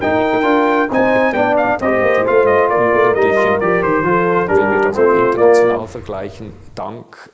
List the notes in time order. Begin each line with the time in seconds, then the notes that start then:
0.00 D#4 A#4 G5
0.42 D4 F4
0.90 C4 D#4 C5 G#5
1.32 B3 D4 D5 G5
1.57 F5
1.80 C4 G4 C5 D#5
2.02 A#3
2.26 A3 F4 F5
2.46 D#5
2.69 A#3 A#4 D5
2.93 A3
3.14 G3 D#4 D#5
3.36 F4
3.60 F3 G4 D5
3.82 D#3 C5
4.02 F3 F4 A4
4.47 G3 D4 G4 A#4
4.93 A3 C4 F4 C5
5.36 A#3 D5